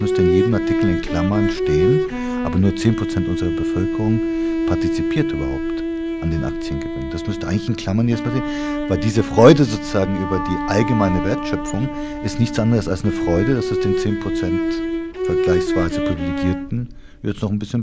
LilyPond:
\new Staff \with { instrumentName = "viola" } { \time 4/4 \tempo 4 = 115 fis'4 e'4 d'8 e'8 fis'4 | b4 e'2.~ | e'1~ | e'2.~ e'8 d'8~ |
d'4. cis'4 d'4.~ | d'1~ | d'4 e'4 fis'4 e'4~ | e'4 fis'4 e'8 d'8 cis'4 | }